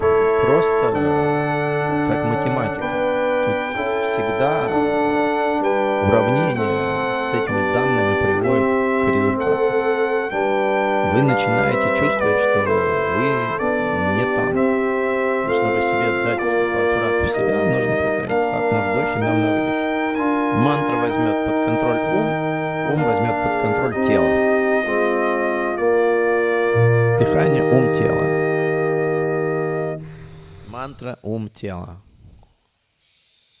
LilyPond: <<
  \new Staff \with { instrumentName = "trumpet" } { \time 4/4 \tempo 4 = 64 cis''4 fis''2 g''4~ | g''4 fis''4 g''4 fis''4 | d''4 e''4 fis''4 g''4 | f''8 e''8 d''8 c''4 d''4 e''8~ |
e''8 f''4 d''4 dis''4 f''8~ | f''8 g''4 gis''4 g''4.~ | g''8 f''4 dis''2 d''8~ | d''4 dis''2. | }
  \new Staff \with { instrumentName = "horn" } { \time 4/4 a'2. b'4 | a'2 b'4 a'4 | g'2 a'4 b'4~ | b'2 a'4 g'4~ |
g'8 f'2 dis'4 ais'8~ | ais'1~ | ais'4 gis'8 g'4 f'4.~ | f'4 g'2. | }
  \new Staff \with { instrumentName = "trombone" } { \time 4/4 e'4 d'2. | e'4 d'2 c'4 | d'4 c'2 d'4~ | d'8 c'8 b8 e'4 d'4 c'8~ |
c'4. ais2 d'8~ | d'8 dis'4 f'4 dis'4.~ | dis'8 d'4 dis'4 c'4 ais8~ | ais1 | }
  \new Staff \with { instrumentName = "tuba" } { \time 4/4 a4 d4 d'8 cis'8 b4 | cis'4 d'4 g4 a4 | b4 c'4 a4 g4~ | g4 gis8 a4 b4 c'8~ |
c'8 a4 ais4 g4 ais8~ | ais8 dis'4 d'4 dis'4 dis8~ | dis8 ais4 c'4 gis4 ais8~ | ais8 ais,8 dis2. | }
>>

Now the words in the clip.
просто как математика. Тут всегда уравнение с этими данными приводит к результату. Уравнение с этими данными приводит к результату. Вы начинаете чувствовать, что вы не там. И чтобы себе дать возврат в себя, нужно повторять сад на вдохе, нам на выдохе. Мантра возьмет под контроль ум, ум возьмет под контроль тело. Дыхание, ум, тело. Мантра, ум, тело.